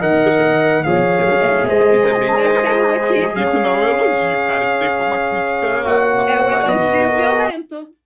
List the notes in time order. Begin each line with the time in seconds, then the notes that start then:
0.00 D#3 A#4 D#5 F#5
0.83 F3 G#4 C#5 F5
1.24 F#3
1.67 G#3 C5 D#5
3.35 C#4 C#5 F5
5.84 A#3 F#4 F#5
6.66 B3 B4 D#5
7.07 A#4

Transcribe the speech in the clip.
Mentira. Mentira. Isso, isso é bem Nós temos aqui. Isso não é um elogio, cara. Isso daí foi uma crítica. Nossa, É o elogio níveis. violento.